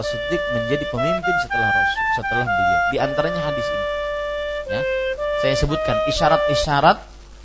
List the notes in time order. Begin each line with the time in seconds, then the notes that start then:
0.02 D5
0.96 E5
1.22 F5
1.49 G5
1.95 A5
2.21 G5
2.45 F5
2.96 D5
4.66 C5
5.16 D5
5.67 D#5
6.16 D5